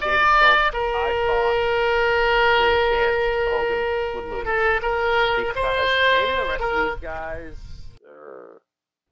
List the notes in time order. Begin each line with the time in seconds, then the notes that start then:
0.00 D5
0.73 A#4
4.44 A4
4.82 A#4
5.55 C5
6.59 A#4